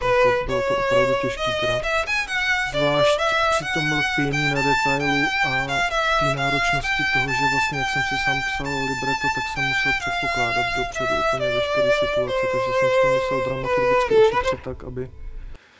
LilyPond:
\new Staff \with { instrumentName = "violin" } { \time 4/4 \tempo 4 = 132 b'4 cis''2 dis''4 | e''8 gis''8 fis''4 d''4 e''4 | fis''4. g''8 a''4 g''4~ | g''8 f''8 e''4 f''4 g''4 |
a''4 g''2 a''4~ | a''4 g''4 f''2 | e''4 d''2 c''4~ | c''2 b'4 a'8 b'16 c''16 | }